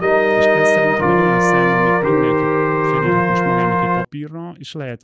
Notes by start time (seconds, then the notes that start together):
0.00 G3 D#4 A#4 D#5
0.99 F3 F4 D5
2.03 D#3 G4 C5
3.04 F3 F4